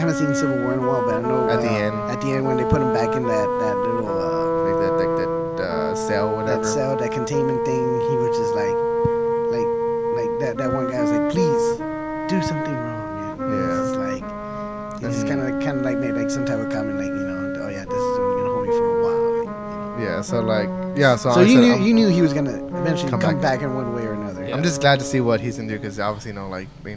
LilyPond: \new Staff \with { instrumentName = "bassoon" } { \time 4/4 \tempo 4 = 74 cis'4 b8 a8 gis4 a4 | b4 e2 a4~ | a4 ais2.~ | ais4 c'8 d'8 ais8 dis'4.~ |
dis'8 c'4 gis4 cis'4.~ | cis'2 b4 ais4 | gis4 fis4 gis4 cis4 | f8 fis8 gis4 cis2 | }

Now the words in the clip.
haven't seen Civil War in a while, but I know At the uh, end. at the end when they put him back in that that little uh, like that like that uh, cell whatever. that cell that containment thing, he was just like like like that that one guy was like, please do something wrong, and Yeah. it's like. He just kind of, kind of like made like some type of comment, like you know, oh yeah, this is only gonna hold me for a while, like you know. yeah. So like, yeah. So, So you knew I'm, you knew he was gonna eventually Come come, back. back. in one way or another. Yeah. I'm just glad to see what he's gonna do because obviously, you know, like you